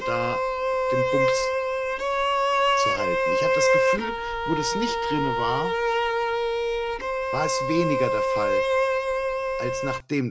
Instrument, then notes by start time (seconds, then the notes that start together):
violin
0.00 C5
1.99 C#5
2.97 C5
3.99 A#4
7.00 C5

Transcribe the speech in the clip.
da, den Bums zu halten. Ich hatte das Gefühl, wo das nicht drinne war, war es weniger der Fall, als nachdem